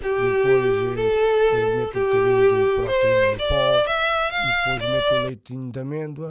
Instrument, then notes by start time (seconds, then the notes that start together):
violin
0.02 G4
0.96 A4
1.94 G4
2.87 C5
3.38 D5
3.86 E5
4.30 F5
4.80 D5